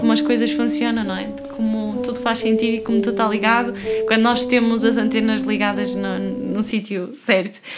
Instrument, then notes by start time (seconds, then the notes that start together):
tuba
0.00 D4
1.03 C#4
1.93 B3
2.39 A3
2.87 G3
3.83 A3
4.31 B3
4.78 C4
5.73 B3